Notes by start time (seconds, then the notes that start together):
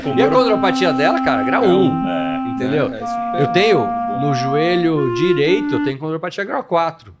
0.00 C4
2.97 A#3
4.93 F4
5.42 D4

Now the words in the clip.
Vai e a condropatia dela, cara, grau 1. Um, é. Entendeu? É, eu tenho no joelho direito, eu tenho condropatia grau 4.